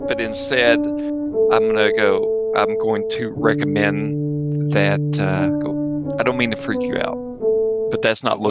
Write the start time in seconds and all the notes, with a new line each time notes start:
0.00 C#4
0.64 D4
1.32 A3
3.36 D3
5.36 D4
6.05 C#4
6.72 B3
7.40 A3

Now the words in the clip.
But instead, I'm gonna go. I'm going to recommend that. Uh, go, I don't mean to freak you out, but that's not What?